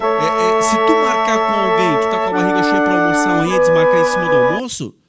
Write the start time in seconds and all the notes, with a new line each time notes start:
0.00 A3 A4 C#5 E5
2.30 D4 D5 F#5
3.44 B3 B4 G#5